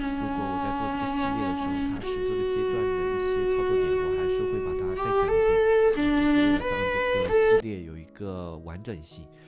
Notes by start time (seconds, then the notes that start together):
0.00 C#4
2.02 F#4
4.96 G4
5.28 A4
5.96 D4
6.60 B4
7.29 A4